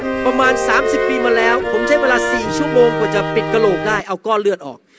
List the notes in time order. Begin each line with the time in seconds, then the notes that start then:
0.00 C4 G4 C5 D#5
0.41 A#3
0.79 A3 F#4
1.58 A#3 F4 A#4 D5
2.40 D#3 G4 D#5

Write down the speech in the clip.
ประมาณ 30 ปีมาแล้ว ผมใช้เวลาสี่ชั่วโมงกว่าจะปิดกระโหลกได้เอาก้อนเลือดออก